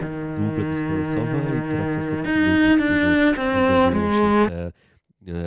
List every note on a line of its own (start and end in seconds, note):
0.00 2.24 D#3
2.24 2.78 D#4
2.78 3.35 D4
3.36 3.92 C4
3.92 4.49 G#3